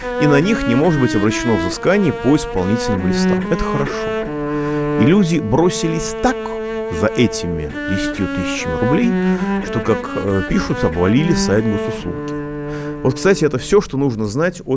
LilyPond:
\new Staff \with { instrumentName = "cello" } { \time 4/4 \tempo 4 = 140 b4 cis'4 dis'4 e'4 | ais2 b4 fis4 | gis4 a4 d2 | a1~ |
a2 d'4 cis'4 | b4 fis4 g8 a8 b8 cis'8 | d'8 cis'8 b8 a8 g4 a4 | d1 | }